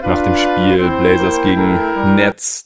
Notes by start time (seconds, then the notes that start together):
0.00 D4 F4 B4 F5
0.77 C4 E4 C5 G5
1.17 A#3
1.54 A3 A#4
1.94 G3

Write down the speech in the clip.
nach dem Spiel Blazers gegen Nets,